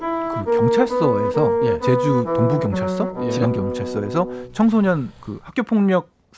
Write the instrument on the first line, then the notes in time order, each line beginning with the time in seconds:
bassoon
0.00 E4
0.45 A#3
0.87 B3
1.33 A#3
1.79 B3
2.24 E3
2.71 F#3
3.13 B2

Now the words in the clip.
그 경찰서에서 예. 제주 동부 경찰서 예. 지방 경찰서에서 청소년 그 학교 폭력